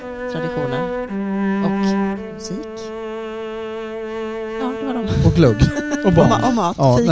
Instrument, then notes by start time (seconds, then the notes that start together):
cello
0.00 B3
1.08 G3
2.16 A3
5.46 D4